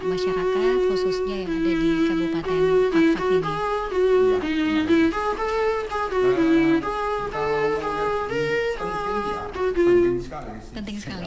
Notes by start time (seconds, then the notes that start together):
0.00 F#4
1.46 E4
2.44 F#4
2.91 E4
3.17 F#4
3.42 G#4
3.90 F#4
4.41 D#4
4.87 E4
5.12 G#4
5.37 A4
5.90 G#4
6.11 F#4
6.35 E4
6.82 G#4
7.32 A4
7.81 G#4
8.29 A#4
8.77 G#4
9.55 F#4
9.74 F4